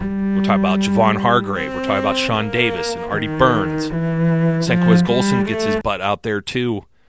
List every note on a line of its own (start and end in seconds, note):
0.00 1.55 G3
1.55 2.33 C4
2.34 3.12 A#3
3.12 3.90 D#3
3.91 4.66 E3
4.66 5.05 F3
5.07 5.45 G3
5.45 5.81 A3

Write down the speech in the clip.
We're talking about Javon Hargrave. We're talking about Sean Davis and Artie Burns. Senquez Golson gets his butt out there too.